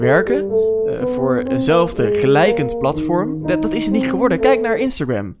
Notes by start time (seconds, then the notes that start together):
0.00 A3
0.25 G3
0.49 A3
1.00 B3
1.45 C4
1.68 A#3
1.96 G#3
2.44 A#3
2.92 D#3
3.44 D#4
3.91 C4
4.38 A3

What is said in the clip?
werken. Eh, voor eenzelfde gelijkend platform. Dat, dat is het niet geworden. Kijk naar Instagram.